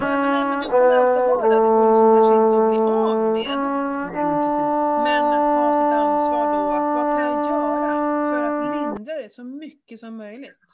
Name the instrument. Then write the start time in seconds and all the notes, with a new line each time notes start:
trombone
0.00 C#4
0.70 B3
1.39 A3
3.45 C#4
4.13 D4